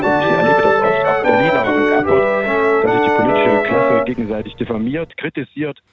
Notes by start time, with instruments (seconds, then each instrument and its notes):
0.00 tuba D3, trombone F#4, horn D5, trumpet A5
0.22 tuba E3, trombone G4
0.40 tuba F#3, trombone A4
0.62 tuba G3
0.83 tuba A3, horn C#5, trumpet E5
1.04 trumpet F#5
1.22 tuba B3, trombone D4, horn B4, trumpet G5
1.43 tuba C#4, trombone E4
1.64 tuba D4, trombone F#4, horn A4, trumpet F#5
2.03 tuba G3, trombone G4, horn B4, trumpet E5
2.45 tuba A3, trombone C#4, horn A4
2.84 trombone D4, tuba D4, trumpet F#5
3.26 tuba G#3, horn B4, trumpet E5
3.66 tuba A#3, trombone C#4, horn C#5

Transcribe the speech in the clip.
Und ich erlebe das oft, auch in Berlin, aber auch in Airport, dass sich die politische Klasse gegenseitig diffamiert, kritisiert.